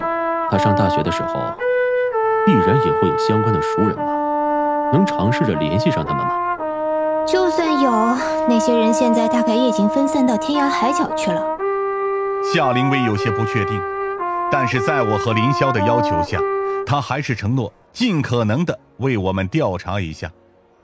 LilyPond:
\new Staff \with { instrumentName = "trombone" } { \time 4/4 \tempo 4 = 114 e'4 d'4 e'4 b'4 | a'2.~ a'8 d'8~ | d'2~ d'8 dis'4 f'8~ | f'8 dis'2 f'4 dis'8~ |
dis'1 | f'4 dis'4 g'2 | fis'4 g'2 f'4 | g'4 f'4 d'4 g'4 | }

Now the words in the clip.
他上大学的时候，必然也会有相关的熟人吧？能尝试着联系上他们吗？就算有，那些人现在大概也已经分散到天涯海角去了。夏灵薇有些不确定，但是在我和林霄的要求下，他还是承诺尽可能的为我们调查一下。